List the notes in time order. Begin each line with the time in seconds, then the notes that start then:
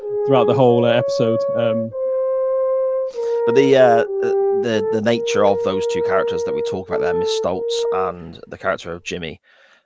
0.00 G#4
0.64 C#5
1.91 C5
3.14 A#4
3.75 G#4
4.05 G4
4.71 A4
5.05 A#4
6.87 A4
7.52 A#4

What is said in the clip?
throughout the whole uh, episode. Um, but the uh, uh, the the nature of those two characters that we talk about there, Miss Stoltz and the character of Jimmy,